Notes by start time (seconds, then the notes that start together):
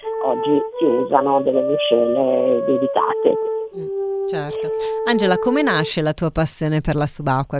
0.02 A4
0.72 B4
1.10 C#5
1.51 D5
2.24 C#5
2.94 A4
3.72 G4
4.44 A4